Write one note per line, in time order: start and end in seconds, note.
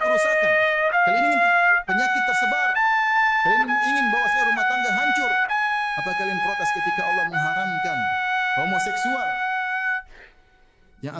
0.00 0.91 D#5
0.92 1.83 F5
1.87 2.75 F#5
2.75 3.66 A5
3.67 4.56 G#5
4.56 5.47 F#5
5.48 7.30 G#5
7.32 10.05 F#5